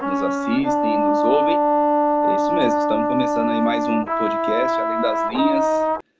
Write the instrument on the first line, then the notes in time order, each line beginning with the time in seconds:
trombone
0.00 C#4
0.62 D4
4.06 E4
5.37 D#4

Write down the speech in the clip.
nos assistem e nos ouvem. É isso mesmo, estamos começando aí mais um podcast Além das Linhas,